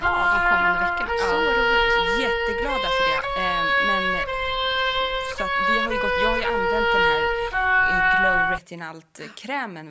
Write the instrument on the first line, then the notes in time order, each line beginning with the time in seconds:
oboe
0.01 F4
1.07 A#4
2.68 C5
3.21 C#5
4.27 C5
5.37 C#5
5.89 B4
6.43 A#4
7.51 F#4